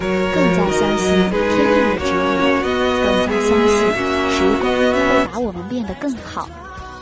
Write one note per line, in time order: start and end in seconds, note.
0.00 0.32 F#3
0.00 1.31 F#4
0.00 1.30 A#4
0.00 0.67 C#5
0.33 0.66 F3
0.68 0.98 D#3
0.68 1.31 D#5
0.98 1.31 F#3
1.30 1.97 G#3
1.30 1.97 D#4
1.30 1.96 G#4
1.30 1.97 B4
1.97 2.62 A#3
1.97 2.64 C#4
1.97 3.28 F#4
1.97 2.63 C#5
2.62 3.28 B3
2.62 3.96 B3
2.62 3.29 D#5
3.28 3.94 G#3
3.28 3.94 G#4
3.28 4.61 E5
3.94 4.60 A#3
3.94 4.61 C#4
3.94 5.26 F#4
4.61 4.93 B3
4.61 5.27 B3
4.61 4.93 D#5
4.93 5.26 C#4
4.93 5.26 E5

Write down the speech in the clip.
更加相信天命的指引，更加相信时光会把我们变得更好，